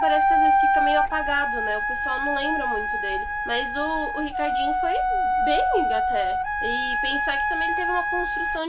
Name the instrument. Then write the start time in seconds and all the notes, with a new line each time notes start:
flute
0.00 G5
1.09 G#5
4.30 F#5
6.43 G#5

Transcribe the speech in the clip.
parece que às vezes fica meio apagado, né? O pessoal não lembra muito dele. Mas o, o Ricardinho foi bem até. E pensar que também ele teve uma construção